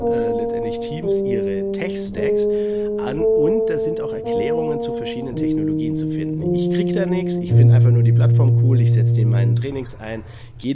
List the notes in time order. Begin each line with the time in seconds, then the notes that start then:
0.00 A#3
1.02 G3
2.15 G#3
3.17 A3
4.24 A#3
5.32 D#3
6.41 F3
7.49 A#2